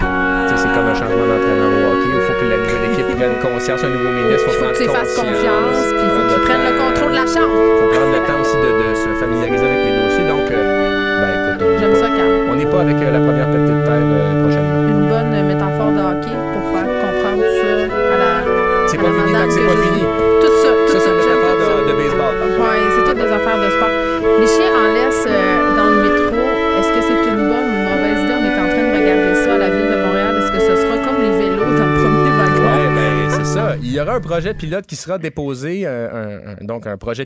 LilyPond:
<<
  \new Staff \with { instrumentName = "oboe" } { \time 4/4 \tempo 4 = 57 fis'4 cis''2 dis''4~ | dis''4 e''2 cis''4~ | cis''4 g''4 fis''4 e''4 | fis''1~ |
fis''4 e''8 d''8 cis''8 d''8 cis''4~ | cis''4. d''8 e''4 cis''4 | d''4 e''4 fis''2 | e''2 d''2 | }
  \new Staff \with { instrumentName = "clarinet" } { \time 4/4 cis'4 fis'4 ais'4 b'4~ | b'2. a'4~ | a'4 g'4 d''4 a'4~ | a'1 |
d''8 cis''8 b'8 a'8 gis'4 a'4~ | a'2 b'4 a'4~ | a'8 gis'8 a'2 b'4~ | b'4 a'2. | }
  \new Staff \with { instrumentName = "cello" } { \time 4/4 ais4 cis'4 fis'2~ | fis'4 e'2.~ | e'4 d'2 cis'4 | d'2.~ d'8 e'8 |
fis'4 b4 e'2~ | e'4 fis'4 e'2 | d'4 e'4 d'2~ | d'4 cis'4 fis'2 | }
  \new Staff \with { instrumentName = "tuba" } { \time 4/4 fis4 ais4 fis4 b4 | a4 gis2 a4~ | a4 b4 g4 a4 | d2. d'8 cis'8 |
b8 a8 gis8 fis8 e4 a4~ | a8 gis8 fis4 gis4 a4 | b4 cis'4 d'8 cis'8 b8 a8 | g4 a4 d2 | }
>>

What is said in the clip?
c'est comme un changement d'entraîneur au hockey où il faut que la nouvelle équipe prenne conscience, un nouveau ministre, il faut, prendre conscience. confiance, puis il faut qu'il prenne le contrôle de la chambre. Il faut prendre le temps aussi de, se familiariser avec les dossiers. Donc, euh, Ben écoute, on n'est J'aime pas, ça, Carl. on n'est pas avec euh, la première pelletée de terre euh, prochainement. Une non. bonne euh, métaphore de hockey pour faire comprendre tout ça à la. C'est pas fini tant que c'est pas fini. Tout ça, tout Ça, c'est une métaphore de, de baseball, par contre. Oui, c'est toutes des affaires de sport. Les chiens en laisse euh, dans le métro. Est-ce que c'est une bonne ou une mauvaise idée? On est en train de regarder ça à la ville de Montréal. Est-ce que ce sera comme les vélos dans le premier wagon? Ouais, ben c'est ça. Il y aura un projet pilote qui sera déposé, euh, un- un- donc un projet